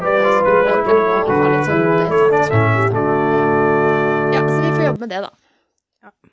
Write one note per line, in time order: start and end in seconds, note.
0.00 0.42 G3
0.00 0.21 G4
0.00 0.84 B4
0.00 0.43 D5
0.23 0.65 F4
0.43 0.85 G#3
0.43 0.85 B4
0.65 1.26 E4
0.85 1.27 A3
0.85 1.67 A4
0.85 1.27 C#5
1.26 1.69 D3
1.26 1.68 F#4
1.26 2.09 B4
1.67 2.09 E3
1.67 2.29 E4
1.67 2.09 G#4
2.09 2.50 A3
2.09 2.72 A4
2.09 2.30 C#5
2.29 2.50 D4
2.29 2.50 D5
2.50 2.92 A2
2.50 2.91 C#4
2.50 2.91 E5
2.74 2.94 G4
2.91 4.96 D3
2.91 4.96 A3
2.91 4.96 F#4
2.91 4.96 D5